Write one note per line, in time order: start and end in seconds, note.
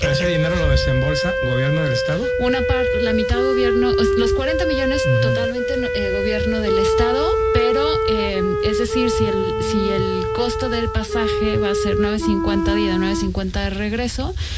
0.00 2.20 C5
2.20 3.31 B4
3.33 4.41 G4
4.41 5.53 C5
5.54 6.64 B4
6.64 8.31 A4
8.31 8.86 G#4
8.87 11.08 A4
11.08 12.19 G#4
12.19 13.30 E4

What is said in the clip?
¿Ese dinero lo desembolsa gobierno del Estado? Una parte, la mitad gobierno, los 40 millones totalmente eh, gobierno del estado, pero eh, es decir, si el si el costo del pasaje va a ser 9.50 de ida, 9.50 de regreso,